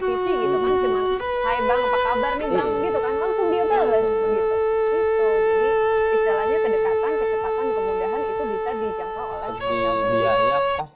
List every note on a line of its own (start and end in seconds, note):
0.00 1.19 F#4
1.19 2.39 B4
2.41 9.60 A4
9.60 10.80 C#5